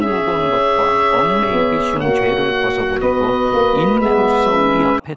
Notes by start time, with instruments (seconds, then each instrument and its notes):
0.00 tuba C#4, clarinet G#4, saxophone C#5, oboe E5
1.52 tuba B3
2.00 tuba A#3, clarinet F#4, oboe F#5
3.00 tuba B3, saxophone B4, oboe D#5
3.52 tuba A#3
4.00 tuba G#3, clarinet B3, oboe E5
4.51 clarinet C#4